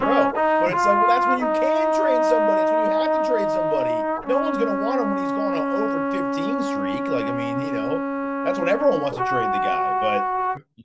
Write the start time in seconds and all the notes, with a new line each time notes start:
0.00 C#4
0.35 D#4
0.71 F4
1.39 D#4
4.22 C#4
9.18 F#4